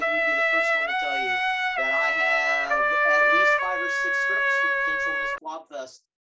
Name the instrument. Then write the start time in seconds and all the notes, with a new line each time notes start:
trumpet
0.00 E5
0.87 F#5
1.77 E5
2.69 D5
3.58 C#5